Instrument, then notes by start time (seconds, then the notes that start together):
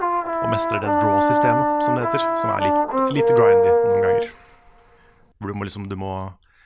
trombone
0.00 F4
0.25 E4
0.85 D4
2.02 E4
2.58 D4
2.91 C4
3.13 A#3